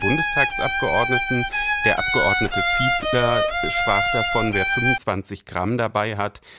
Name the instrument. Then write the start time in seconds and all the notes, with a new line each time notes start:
violin
0.00 G#5
0.50 G5
1.51 G#5
1.97 F#5
2.51 F5
3.02 D#5
3.50 F5
4.52 G5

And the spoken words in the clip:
Bundestagsabgeordneten. Der Abgeordnete Fiedler sprach davon, wer 25 Gramm dabei hat,